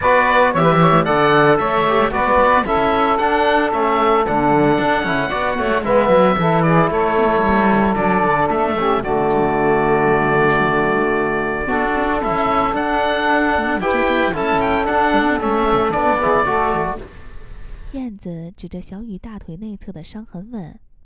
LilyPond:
<<
  \new Staff \with { instrumentName = "oboe" } { \time 4/4 \tempo 4 = 113 d''4 e''4 fis''4 e''4 | d''4 e''4 fis''4 e''4 | fis''2. e''4~ | e''8 d''8 cis''2 d''4 |
e''4 d''2.~ | d''2. e''4 | fis''2 g''4 a''8 g''8 | fis''4 e''4 d''2 | }
  \new Staff \with { instrumentName = "saxophone" } { \time 4/4 b'4 cis''16 b'16 cis''8 d''4 cis''4 | b'4 a'2.~ | a'2 d''8 cis''8 b'4 | a'8 gis'8 a'2.~ |
a'8 g'8 fis'2.~ | fis'2 a'2~ | a'2 b'4 a'4~ | a'2~ a'8 gis'8 a'4 | }
  \new Staff \with { instrumentName = "trombone" } { \time 4/4 fis'4 g'4 a'4. g'8 | fis'4 e'4 d'4 cis'4 | d'4. e'8 fis'4 b4 | e'2. d'4~ |
d'8 cis'8 a2.~ | a2 fis'4 e'4 | d'2 g'4 e'4 | d'4 cis'4 d'8 e'8 fis'4 | }
  \new Staff \with { instrumentName = "cello" } { \time 4/4 b4 e4 d4 a4 | b4 cis'4 d'4 a4 | d4 d'8 cis'8 b8 a8 gis8 fis8 | e4 a4 g4 fis8 d8 |
a4 d2.~ | d2 d'4 cis'4 | d'2 e'4 cis'4 | d'4 a4 b4 a4 | }
>>